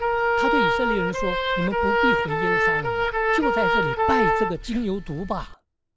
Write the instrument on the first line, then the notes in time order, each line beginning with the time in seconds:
oboe
0.00 A#4
1.13 C5
1.71 A#4
2.28 A4
2.83 A#4
3.12 A4
3.41 A#4
3.96 A4